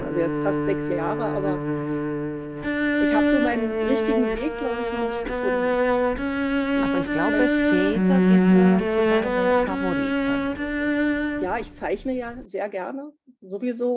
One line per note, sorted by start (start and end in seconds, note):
0.00 2.63 D3
2.63 3.51 D4
3.51 4.37 A3
4.37 5.25 A#3
5.28 6.16 B3
6.17 7.05 C#4
7.05 7.94 D4
7.94 8.79 F#3
8.79 9.22 A3
9.22 9.67 B3
9.67 10.56 C#4
10.56 11.44 D4